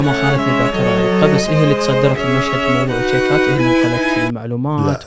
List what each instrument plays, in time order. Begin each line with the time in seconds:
0.00 cello A3, viola C#4, violin C#5 F#5
0.37 cello G#3, violin E5
0.72 cello F#3, viola A4, violin D#5
1.43 cello G#3, viola G#4, violin C5
2.15 cello C#4, violin C#5 E5
2.87 cello D#4, viola F#4, violin B4 F#5
3.55 viola E4, cello E4, violin G#5
3.93 viola D#4